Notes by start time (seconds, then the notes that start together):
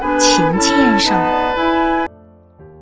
0.00 B3 D4 B4 G#5
0.51 C#4 E4 A4 A5
1.03 B3 D#4 B4
1.56 E4 G#5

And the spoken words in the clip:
琴键上，